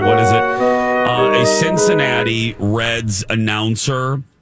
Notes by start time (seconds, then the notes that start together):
0.00 A#3 F#4 C#5 F#5
0.58 B3 B4 D#5
1.12 G3 D#4 A#4 C#5
1.43 D#5
1.73 G#3 G#4 B4